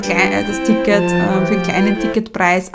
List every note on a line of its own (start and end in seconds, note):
0.00 0.43 G3
0.00 0.46 D4
0.00 0.43 B4
0.00 0.87 G5
0.47 0.90 C4
0.47 0.88 E4
0.47 1.73 C5
0.88 1.31 F3
0.88 1.31 F4
0.88 1.29 A5
1.29 1.52 E3
1.29 1.73 G4
1.29 2.15 G5
1.54 1.74 F3
1.73 1.95 G3
1.73 1.95 F4
1.73 1.95 B4
1.95 2.16 A3
1.95 2.16 E4
1.95 2.16 C5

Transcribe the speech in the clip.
klein, äh, das Ticket, äh, für einen kleinen Ticketpreis